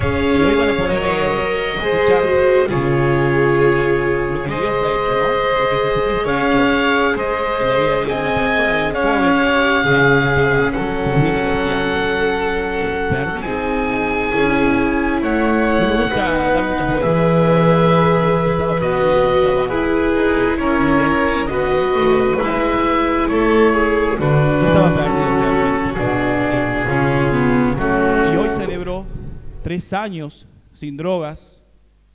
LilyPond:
<<
  \new Staff \with { instrumentName = "oboe" } { \time 4/4 \tempo 4 = 67 f''4 dis''2 cis''4~ | cis''4 dis''2 f''4 | dis''4 gis''4 f''2 | fis''2. gis''4~ |
gis''4 fis''2 e''4~ | e''4 dis''4 b'4 cis''4 | dis''4 e''4 cis''4 b'4 | a'4 gis'2 fis'4 | }
  \new Staff \with { instrumentName = "violin" } { \time 4/4 cis''2 c''4 gis'4~ | gis'4 c''2 cis''4 | c''4 dis''4 cis''4 gis'4 | a'2. gis'4~ |
gis'4 cis''4 b'2~ | b'2 gis'4 ais'4 | b'2 a'8 gis'8 fis'4~ | fis'2 f'4 cis'4 | }
  \new Staff \with { instrumentName = "viola" } { \time 4/4 gis'4 ais'4 gis'8 fis'8 f'4~ | f'4 gis'2.~ | gis'2~ gis'8 g'8 cis'4~ | cis'2. dis'4 |
e'2 dis'4 gis'4~ | gis'4 fis'4 e'2 | fis'4 e'2 d'4 | cis'4 d'4 cis'8 b8 a4 | }
  \new Staff \with { instrumentName = "double bass" } { \time 4/4 cis'4 fis4 gis4 cis4~ | cis4 gis2 cis'4 | gis4 c'4 cis'4 cis4 | fis2. c'4 |
cis'4 a4 b4 e4~ | e4 b4 e'8 dis'8 cis'4 | b8 a8 gis4 a4 d8 e8 | fis4 b,4 cis4 fis4 | }
>>